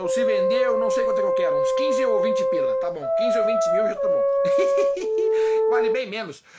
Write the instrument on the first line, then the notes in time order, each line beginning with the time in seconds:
horn
0.00 C5
3.01 E5
3.96 C#5
4.99 A4